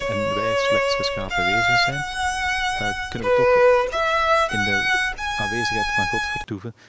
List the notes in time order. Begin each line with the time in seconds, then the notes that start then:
0.00 C#5
1.29 F5
1.92 F#5
3.22 B4
3.91 E5
4.48 F#5
5.17 G#5